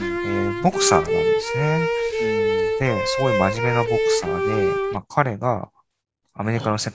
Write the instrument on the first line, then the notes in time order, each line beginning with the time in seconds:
violin
0.00 F4
0.73 G4
1.07 A4
1.41 A#4
2.11 A4
2.84 C5
3.54 A#4
3.86 A4
4.24 G4